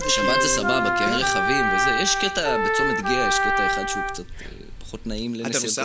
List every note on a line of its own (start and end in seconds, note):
0.00 0.60 C5
0.61 1.20 F4
1.20 2.40 G4
2.43 3.03 A4
3.03 4.23 G4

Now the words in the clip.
זה שבת זה כאילו- סבבה, כי אין כן. רכבים וזה. יש קטע, בצומת גאה, יש קטע אחד שהוא קצת אה, פחות נעים לנסיעות אתה נוסע